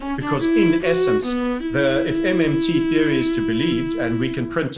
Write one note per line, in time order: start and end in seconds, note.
0.00 0.20 C#4
0.21 0.40 D4
0.40 0.80 E4
0.82 1.22 F#4
1.22 1.60 B3
1.60 4.64 E4